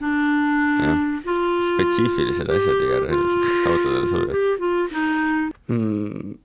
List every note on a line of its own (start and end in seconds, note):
0.00 1.23 D4
1.24 2.46 F4
2.47 3.07 G4
3.07 4.29 F4
4.29 4.58 G4
4.58 4.88 F4
4.90 5.51 D#4